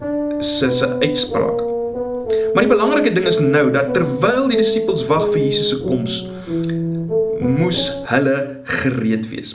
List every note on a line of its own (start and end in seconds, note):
0.01 0.63 D4
0.63 1.28 B3
1.30 1.94 A#3
1.94 2.26 B3
2.26 2.58 A3
2.58 3.22 G#3
3.22 3.86 A3
3.86 4.50 B3
4.50 5.15 A3
5.16 5.80 G#3
5.83 6.46 F#3
6.46 7.09 E3
7.09 7.41 A3
7.41 7.73 B3
7.75 8.06 C#4